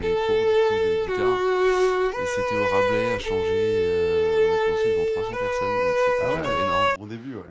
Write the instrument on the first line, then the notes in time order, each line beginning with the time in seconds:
violin
0.01 A4
1.08 F#4
2.12 B4
3.24 A4
5.32 B4
6.44 C#5